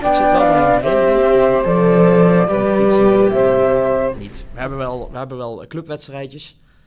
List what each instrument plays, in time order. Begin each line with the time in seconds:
0.00 cello B3, viola D4, saxophone D5, flute G5
0.39 flute F5
0.81 cello C4, viola G4, saxophone C5, flute E5
1.64 cello F3, viola A4, flute D5
2.47 cello G3, viola G4, saxophone B4
3.29 cello C3, saxophone C5, flute E5